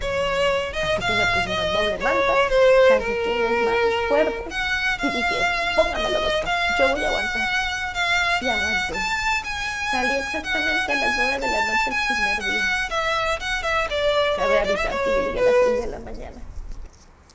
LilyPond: \new Staff \with { instrumentName = "violin" } { \time 4/4 \tempo 4 = 121 cis''4. dis''8 f''4 dis''4 | cis''4 c''4 ais'2~ | ais'4 fis''4 f''2 | dis''4 f''4 fis''2 |
f''4 fis''4 a''4 gis''4~ | gis''4 fis''4 gis''4 a''4 | gis''4 fis''4 e''4 fis''8 e''8 | d''4 cis''8 d''16 e''16 cis''4 b'4 | }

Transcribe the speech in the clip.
Así que me pusieron doble manta, calcetines más fuertes y dije, póngamelo doctor, yo voy a aguantar. Y aguanté. Salí exactamente a las nueve de la noche el primer día. Cabe avisar que yo llegué a las seis de la mañana.